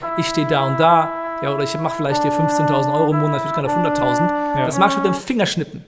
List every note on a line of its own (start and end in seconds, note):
0.01 2.09 E4
2.09 3.11 D4
3.11 3.63 E4
3.65 4.70 D4
4.71 5.21 C#4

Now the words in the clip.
ich stehe da und da, ja, oder ich mache vielleicht hier 15.000 Euro im Monat, ich würde gerne auf 100.000, Ja. das mag ich mit dem Fingerschnippen.